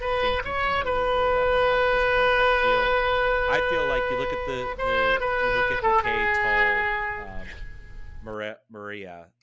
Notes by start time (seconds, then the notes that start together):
0.00 B4
0.44 C#5
0.85 B4
4.78 C5
5.20 B4
5.82 A4
6.03 G#4